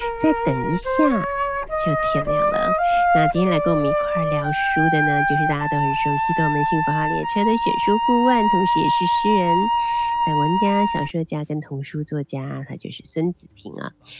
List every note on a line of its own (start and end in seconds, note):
0.00 0.81 A#4
0.84 1.09 C5
1.09 1.65 C#5
1.68 2.24 D#5
2.25 2.51 D5
2.51 2.78 D#5
2.78 3.33 F5
3.34 4.43 D5
4.43 5.54 G5
5.58 7.22 A5
7.22 11.11 A#5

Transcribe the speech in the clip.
再等一下。就天亮了。那今天来跟我们一块儿聊书的呢，就是大家都很熟悉的我们幸福号列车的选书顾问，同时也是诗人、散文家、小说家跟童书作家，他就是孙子平啊。